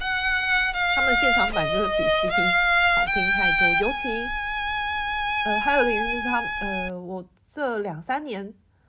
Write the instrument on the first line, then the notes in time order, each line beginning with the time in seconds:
violin
0.00 F#5
0.73 F5
1.53 D#5
2.30 F5
3.06 G5
3.82 G#5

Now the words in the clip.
他们现场版真的比 CD 好听太多，尤其。呃，还有一个原因就是他，呃，我这两三年